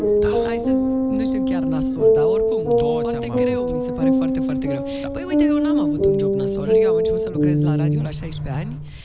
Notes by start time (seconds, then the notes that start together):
0.00 G#3
0.32 A#3
0.64 C4
1.98 A3
2.65 A#3
3.33 B3
3.99 C4
4.64 C#4
5.30 D4
5.99 G3
6.65 A3
7.33 D3